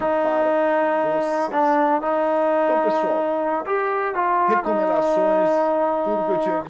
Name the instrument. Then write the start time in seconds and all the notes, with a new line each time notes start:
trombone
0.00 D#4
1.51 D4
2.01 D#4
3.66 G4
4.14 F4
4.64 D#4